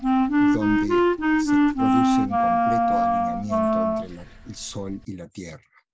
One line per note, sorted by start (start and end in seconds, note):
0.00 0.28 C4
0.28 0.57 D4
0.57 0.86 D#4
0.87 1.15 F4
1.17 1.43 D#4
1.43 1.72 D4
1.74 2.28 C4
2.28 3.44 A#3
3.47 4.05 A3